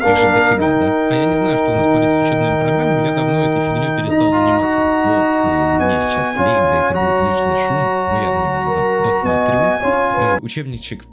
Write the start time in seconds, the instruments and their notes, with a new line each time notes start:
0.00 tuba A#3, trombone D4, horn A#4, trumpet F5
0.57 tuba D#4, trombone D#4, trumpet G5
1.75 tuba D#3
4.06 tuba D#4, horn D#5, trumpet A#5
4.32 trombone F4
4.62 trombone F#4
5.79 tuba B3, trumpet G#5
6.36 tuba C#4, trombone F4, horn C#5
6.93 tuba F#3, trombone F#4, trumpet A#5
8.66 horn A#4
9.22 tuba B3, horn D#5, trumpet G#5
9.80 tuba C#4, trombone F4, horn C#5
10.13 horn B4